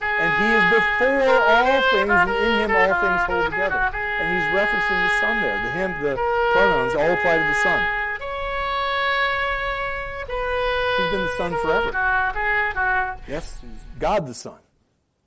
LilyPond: \new Staff \with { instrumentName = "oboe" } { \time 4/4 \tempo 4 = 146 gis'2. ais'4 | c''4 f'8 ais'4 a'8 f'4 | ais'8 gis'8 fis'8 gis'2~ gis'8~ | gis'2. ais'4~ |
ais'4 gis'2. | cis''1~ | cis''4 b'2. | ais'4 fis'4 gis'4 fis'4 | }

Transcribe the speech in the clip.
And he is before all things, and in him all things hold together. And he's referencing the Son there. The him, the pronouns all apply to the Son. He's been the Son forever. Yes, he's God the Son